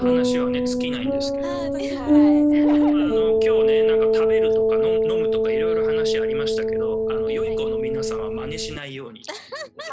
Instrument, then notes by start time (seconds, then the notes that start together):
tuba
0.00 B3
1.03 C#4
2.06 D4
3.08 A3